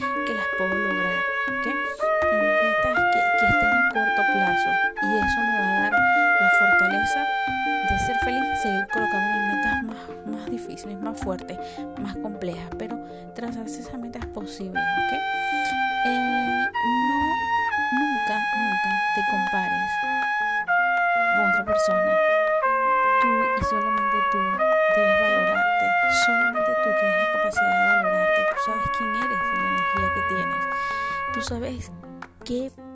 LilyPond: \new Staff \with { instrumentName = "trumpet" } { \time 4/4 \tempo 4 = 61 cis''2 dis''4 f''4 | g''4 gis''4 f''4 g''4~ | g''4 gis''4 f''2~ | f''2. g''4~ |
g''4 ais''4 gis''2~ | gis''4 f''4 dis''4 c''4 | cis''4 dis''4 f''4 dis''4 | f''8 dis''8 cis''2. | }